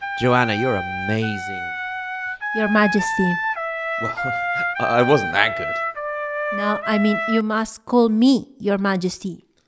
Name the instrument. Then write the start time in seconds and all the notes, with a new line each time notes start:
trumpet
0.00 G5
1.20 F#5
2.40 G#5
2.98 A5
3.55 E5
4.16 F5
4.75 G5
5.35 E5
5.95 D5
6.82 E5